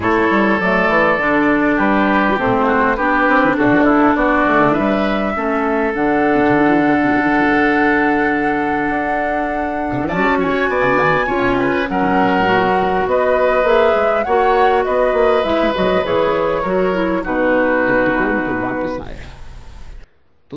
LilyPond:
<<
  \new Staff \with { instrumentName = "flute" } { \time 4/4 \tempo 4 = 101 cis''4 d''2 b'4 | c''4 b'4 a'4 d''4 | e''2 fis''2~ | fis''1~ |
fis''4 a''8 gis''2~ gis''8 | fis''2 dis''4 e''4 | fis''4 dis''4 e''8 dis''8 cis''4~ | cis''4 b'2. | }
  \new Staff \with { instrumentName = "oboe" } { \time 4/4 a'2. g'4~ | g'8 fis'8 g'4 fis'8 e'8 fis'4 | b'4 a'2.~ | a'1~ |
a'4 d''8 cis''8 d''4 cis''8 b'8 | ais'2 b'2 | cis''4 b'2. | ais'4 fis'2. | }
  \new Staff \with { instrumentName = "clarinet" } { \time 4/4 e'4 a4 d'2 | c'4 d'2.~ | d'4 cis'4 d'2~ | d'1~ |
d'4 fis'2 f'4 | cis'4 fis'2 gis'4 | fis'2 e'8 fis'8 gis'4 | fis'8 e'8 dis'2. | }
  \new Staff \with { instrumentName = "bassoon" } { \time 4/4 a8 g8 fis8 e8 d4 g4 | a4 b8 c'8 d'4 b8 a8 | g4 a4 d2~ | d2. d'4~ |
d'4 cis'4 b4 cis'4 | fis2 b4 ais8 gis8 | ais4 b8 ais8 gis8 fis8 e4 | fis4 b,2. | }
>>